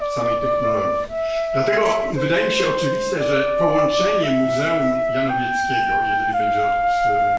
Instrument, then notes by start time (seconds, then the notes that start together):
flute
0.00 D5
1.08 E5
2.15 C5
3.17 D5
4.22 E5
5.28 G5
6.33 F5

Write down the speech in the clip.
samej technologii. Dlatego wydaje mi się oczywiste, że połączenie Muzeum Janowieckiego, jeżeli będzie od,